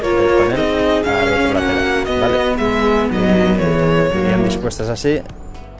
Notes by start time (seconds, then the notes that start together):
0.00 A#3 F4 A#4 C#5
0.50 C4 D#4 G#4 D#5
1.03 C#4 F5
1.55 A#3 F#4 F#5
2.04 B3 D#5
2.57 G#3 G#4 E5
3.08 F#3 D#4 D#5
3.58 E3 G#4 C#5
4.11 F#3 A#3 F#4
4.37 E4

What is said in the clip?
del panel al otro lateral, ¿vale? Eh, irían dispuestas así